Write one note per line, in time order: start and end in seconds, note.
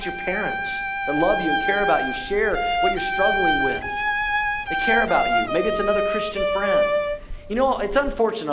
0.00 2.54 G5
2.54 2.96 F5
2.96 3.80 G5
3.81 4.65 G#5
4.65 5.07 G5
5.08 5.47 F5
5.47 6.31 D#5
6.34 7.19 D5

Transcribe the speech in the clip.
to your parents that love you and care about you. Share what you're struggling with. They care about you. Maybe it's another Christian friend. You know, it's unfortunate.